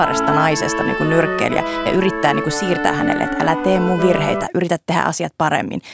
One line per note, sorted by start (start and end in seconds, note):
0.00 0.48 A2
0.00 0.51 C#4
0.00 0.49 E4
0.00 0.49 A4
0.48 0.97 A3
0.48 0.96 E4
0.48 1.48 A4
0.48 0.99 C#5
0.96 1.24 G#3
0.96 1.46 F#4
0.96 1.48 D#5
1.24 1.48 F#3
1.48 1.97 G#3
1.48 2.47 E4
1.48 1.97 B4
1.48 1.98 E5
1.97 2.46 A3
1.97 3.48 A4
1.97 2.46 C#5
2.46 2.96 D3
2.46 3.94 D4
2.46 3.95 F#5
2.97 3.21 D4
3.21 3.46 C#4
3.47 3.72 B3
3.47 4.45 B4
3.72 3.95 A3
3.94 4.45 G3
3.94 4.43 G4
3.94 4.45 E5